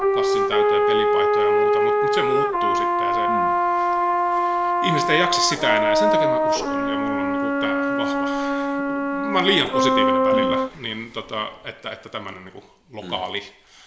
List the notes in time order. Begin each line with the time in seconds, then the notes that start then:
0.00 G4
0.51 G#4
2.52 F4
5.57 D#4
6.63 C#4
9.68 C4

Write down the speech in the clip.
kassin täyteen pelipaitoja ja muuta, mutta mut se muuttuu sitten ja se, mm. ihmiset ei jaksa sitä enää. Sen takia mä uskon ja mulla on niinku tämä vahva, mä oon liian positiivinen välillä, mm. niin tota, että, että tämmöinen niinku lokaali, mm.